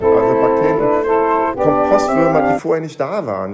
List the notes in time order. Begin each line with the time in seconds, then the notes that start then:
0.00 A3 C4 E4 A4
0.78 D4 B4
1.03 E4 A4 C5
1.53 B3 D4 G4 D5
2.07 C4 E5
2.32 D4 F5